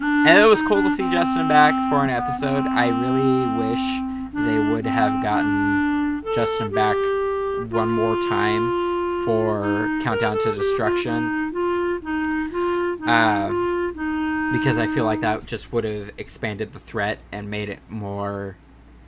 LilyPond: \new Staff \with { instrumentName = "clarinet" } { \time 4/4 \tempo 4 = 125 d'4 dis'8 d'8 c'2~ | c'8 b8 c'2.~ | c'4 d'4 c'4 d'4~ | d'4 a'4 g'2 |
f'1 | dis'4 ais'8 a'8 g'8 f'8 dis'4 | f'4 dis'4 f'4 dis'4 | f'4 dis'2. | }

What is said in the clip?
and it was cool to see Justin back for an episode. I really wish they would have gotten Justin back one more time for Countdown to Destruction. Uh, because I feel like that just would have expanded the threat and made it more